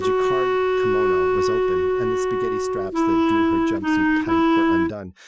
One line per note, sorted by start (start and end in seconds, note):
0.00 2.92 F#4
2.92 3.79 E4
3.80 4.24 D#4
4.25 4.90 E4